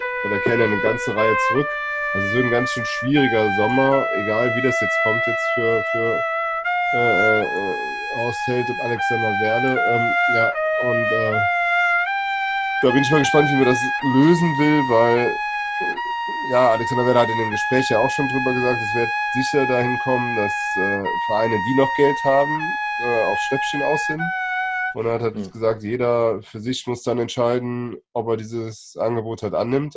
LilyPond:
\new Staff \with { instrumentName = "trumpet" } { \time 4/4 \tempo 4 = 77 b'4. c''8 d''2 | g''4 e''2.~ | e''8 f''4 gis''2 g''8~ | g''8 f''4 dis''4 f''4 g''8~ |
g''8 gis''8 g''8 gis''8 ais''4. gis''8~ | gis''8 ais''2 gis''4.~ | gis''2. ais''4~ | ais''4 gis''2 fis''4 | }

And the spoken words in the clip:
weil da kehren ja eine ganze Reihe zurück. Also wird ein ganz schön schwieriger Sommer, egal wie das jetzt kommt jetzt für, für äh, äh, und Alexander Werle. Ähm, ja, und äh, da bin ich mal gespannt, wie man das lösen will, weil äh, ja, Alexander Werle hat in dem Gespräch ja auch schon drüber gesagt, es wird sicher dahin kommen, dass äh, Vereine, die noch Geld haben, äh, auf Schnäppchen aus sind und er hat halt mhm. gesagt, jeder für sich muss dann entscheiden, ob er dieses Angebot halt annimmt.